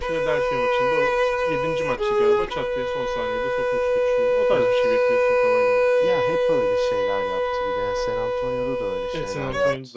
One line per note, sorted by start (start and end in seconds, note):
0.01 1.97 B4
1.97 2.47 G#4
2.50 9.50 B4
9.52 9.76 C#5